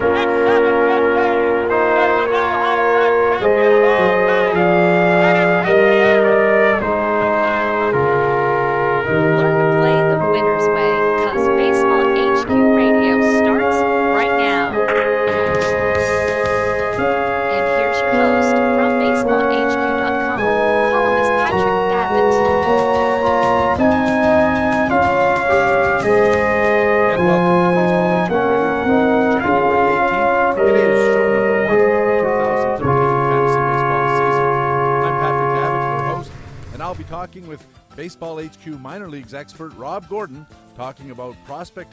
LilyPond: <<
  \new Staff \with { instrumentName = "trumpet" } { \time 4/4 \tempo 4 = 53 ais'4. c''8 cis''4 dis''4 | f''4 dis''8 d''8 c''4 ais'4~ | ais'4 c''4 cis''4 dis''4 | f''4 dis''2 f''4~ |
f''4 fis''4 gis''4 ais''4~ | ais''4 gis''4 f''4 dis''4 | gis''4 fis''4 f''4 dis''4~ | dis''4 cis''2. | }
  \new Staff \with { instrumentName = "horn" } { \time 4/4 f'2 ais'4 c''4 | d''4 dis''4 gis'2 | g'4 gis'4 g'4 gis'4~ | gis'4 c''2 cis''4~ |
cis''2 b'4 ais'8 b'8 | cis''4 dis''4 cis''4 c''4~ | c''4 ais'4 gis'8 cis''4. | c''4 gis'2. | }
  \new Staff \with { instrumentName = "trombone" } { \time 4/4 cis'4. dis'8 f'4 gis'4~ | gis'4 ais'4 dis'4 f'4 | dis'2 cis'4 dis'4 | cis'4 gis'2.~ |
gis'4 cis'4 dis'8 f'8 fis'4~ | fis'8 f'8 dis'4 f'8 g'8 gis'4 | f'8 dis'8 cis'8 dis'8 f'4 ais'4 | gis'8 fis'8 f'2. | }
  \new Staff \with { instrumentName = "tuba" } { \time 4/4 ais2. gis8 fis8 | f4 g4 gis4 cis4 | dis4 gis4 ais4 c'4 | cis'4 gis2 cis'4 |
b4 ais4 gis4 fis8 gis8 | ais4 c'4 cis'4 gis4 | f4 ais8 c'8 cis'4 g4 | gis4 cis2. | }
>>